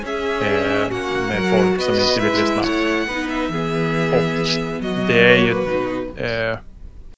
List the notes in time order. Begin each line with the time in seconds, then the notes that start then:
0.00 C#4 G#4 E5
0.90 A#3 F#4 F#5
1.31 F#3 F#4 A#4
1.76 B3 B4 D#5
2.18 G#3 E4 E5
2.62 A3 C#5 F#5
3.06 B3 D#4 B4
3.29 E5
3.49 E3 B3 G#4
4.79 F#3 F#4 D#5
5.23 A#3 C#5
5.49 B4
5.66 B2 D#4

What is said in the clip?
eh, med folk som inte vill lyssna. Och det är ju. Eh,